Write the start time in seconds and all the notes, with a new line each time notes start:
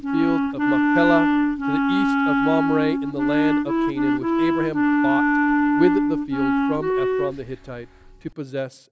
0.00 C#4
0.56 D4
1.57 C#4
3.14 D4
3.65 E4
3.93 D4
4.19 E4
4.71 D4
6.27 C#4
6.78 F#4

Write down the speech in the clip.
field of Machpelah, to the east of Mamre in the land of Canaan, which Abraham bought with the field from Ephron the Hittite to possess